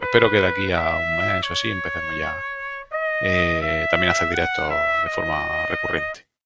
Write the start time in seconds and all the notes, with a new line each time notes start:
0.00 B4
0.75 E5
1.42 C#5
2.91 D#5
3.61 E5
4.33 F#5
4.70 E5
5.05 D#5